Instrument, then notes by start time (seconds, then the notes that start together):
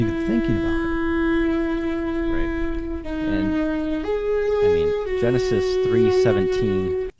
viola
0.00 E4
3.03 D#4
4.03 G#4
5.05 F#4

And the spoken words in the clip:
even thinking about it. Right. And I mean, Genesis 3:17